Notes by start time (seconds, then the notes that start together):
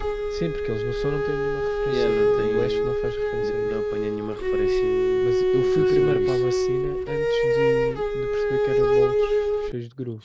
0.00 G#4
4.41 F#4
7.06 A#4
7.95 G#4